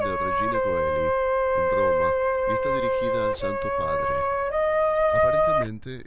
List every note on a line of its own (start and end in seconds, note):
0.00 0.52 C#5
0.52 3.36 C5
3.40 4.50 C#5
4.50 5.63 D#5